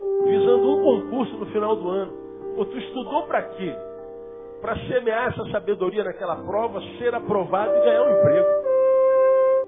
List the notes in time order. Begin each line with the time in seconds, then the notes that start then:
0.00 G4
1.01 A#4
7.65 D5
8.63 C5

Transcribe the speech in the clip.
visando um concurso no final do ano. Ou tu estudou para quê? Para semear essa sabedoria naquela prova, ser aprovado e ganhar um emprego.